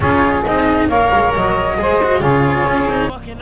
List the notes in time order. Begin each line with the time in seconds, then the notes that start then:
0.00 C#4 F4 G#4 C#5
0.44 C4 D#4 D#5
0.88 A#3 A#4 C#5 F5
1.13 G#3
1.35 F#3 D#5
1.77 G#3 G#4 C5
2.03 F#4
2.20 C#3 F4 G#4 C#5
2.66 C#4
2.87 C4 D#4